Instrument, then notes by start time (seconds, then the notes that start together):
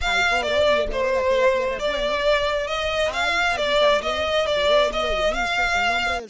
violin
0.01 F5
0.42 D5
0.92 C5
1.79 D5
2.67 D#5
3.13 F5
3.57 D5
4.02 D#5
4.46 D5
4.92 D#5
5.33 F5